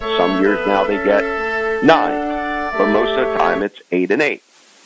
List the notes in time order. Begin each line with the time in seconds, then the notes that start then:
0.00 A3 A4 C#5 E5
0.44 B3 B4
0.89 C#4 A4
1.37 A3
1.83 D4 F#5
2.29 D5
2.70 A3 G4 E5
3.19 C#5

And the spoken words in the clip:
Some years now they get nine, but most of the time it's eight and eight.